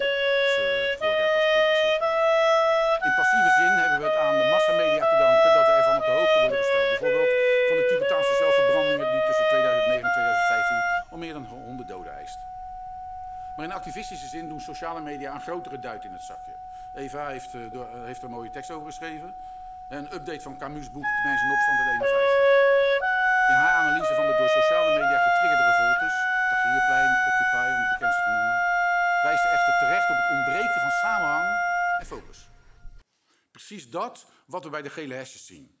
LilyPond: \new Staff \with { instrumentName = "clarinet" } { \time 4/4 \tempo 4 = 60 cis''4 dis''4 e''4 fis''4 | dis''4 e''4 dis''8 cis''8 b'4 | cis''4 dis''4 f''4 fis''4~ | fis''1~ |
fis''1~ | fis''4 gis''4 cis''4 fis''4 | dis''4 f''4 fis''2 | f''1 | }